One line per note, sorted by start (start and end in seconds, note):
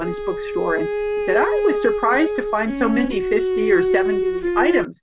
0.00 2.65 G#4
2.66 3.10 C#4
3.10 4.42 F#4
4.42 4.85 F4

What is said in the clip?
in his bookstore. And he said, I was surprised to find so many 50 or 70 items